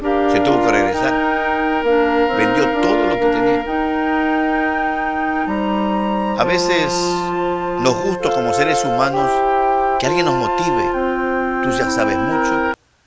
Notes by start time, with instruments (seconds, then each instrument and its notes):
0.00 bassoon D4, clarinet G4, oboe A#4, flute F5
0.45 clarinet F4
0.92 bassoon D#4, clarinet D#4, flute G5
1.83 bassoon A#3, clarinet D4, flute F5
2.27 bassoon C4, clarinet D#4
2.72 bassoon D4, clarinet F4
3.17 bassoon A#3, clarinet D4
3.65 clarinet D#4, bassoon D#4, flute G5
5.46 bassoon G3, oboe C5, flute A#5
6.38 bassoon F3, clarinet F4, flute A5
8.18 bassoon F4, clarinet A4, flute F5
9.10 bassoon E4, clarinet G4, flute G5
10.01 bassoon F4, clarinet F4, flute A5
10.92 bassoon C4, flute G5
11.82 clarinet E4
12.30 oboe A#4